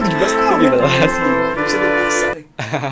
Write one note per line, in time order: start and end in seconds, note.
0.00 0.78 A3
0.00 1.54 C4
0.00 0.76 E4
0.00 0.77 A4
0.78 1.17 F3
0.78 1.56 A4
0.78 1.56 C5
1.18 1.55 E3
1.54 2.33 D3
1.54 2.32 F4
1.54 2.33 B4
1.54 2.33 D5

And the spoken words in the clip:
17 tahun. ya? 17. Gila, udah bisa dewasa nih.